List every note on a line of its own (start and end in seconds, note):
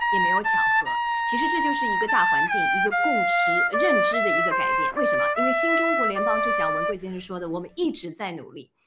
0.00 0.41 A#5
0.44 0.85 A5
0.85 2.07 A#5
2.07 2.48 A5
2.48 2.89 G5
2.90 3.72 F5
3.72 4.12 D5
4.12 4.51 E5
4.51 4.92 C5
4.95 5.35 D5
5.35 6.15 E5
6.15 6.97 D5